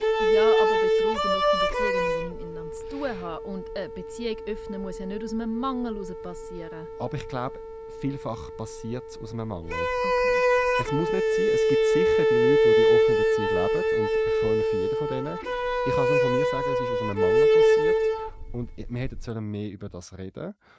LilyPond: \new Staff \with { instrumentName = "violin" } { \time 4/4 \tempo 4 = 105 a'2 d''4 b'4 | a'1~ | a'1~ | a'1~ |
a'4 b'2 a'4~ | a'1~ | a'2. b'4~ | b'2 a'2 | }